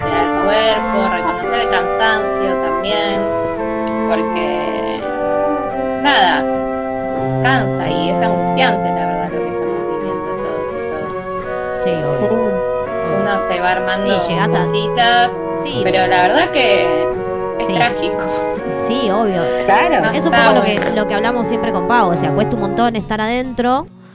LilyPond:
<<
  \new Staff \with { instrumentName = "flute" } { \time 4/4 \tempo 4 = 84 f''2. e''4~ | e''4 c''2 d''4 | e''2. f''4~ | f''4 cis''2. |
dis''2 e''4 dis''4 | cis''2 b'4 dis''4 | cis''4 b'4 cis''4 dis''4 | cis''4 b'4 a'4 gis'4 | }
  \new Staff \with { instrumentName = "flute" } { \time 4/4 d''4 c''4 d''4. c''8 | b'4 a'2 g'4~ | g'2. a'4~ | a'4 ais'4. b'8 cis''4~ |
cis''8 b'4. cis''4 b'4~ | b'4 ais'4 fis'4 b'4 | ais'4 gis'4 fis'2 | gis'2~ gis'8 fis'4 f'8 | }
  \new Staff \with { instrumentName = "horn" } { \time 4/4 a'2 g'2 | e'2 f'8 e'8 d'4 | c'1~ | c'4 f'4 fis'2~ |
fis'1 | gis'4 fis'8 e'8 dis'4 fis'4~ | fis'8 e'8 dis'4 cis'4 b4 | gis4 cis'2. | }
  \new Staff \with { instrumentName = "double bass" } { \time 4/4 d'4 a4 b4 c'4 | gis4 a2 b4 | c'2 c4 f4~ | f4 ais8 gis8 fis8 gis8 ais8 fis8 |
b2 ais4 b4 | e4 fis4 b,4 b4 | fis4 gis4 ais4 b4 | f2 fis4 cis4 | }
>>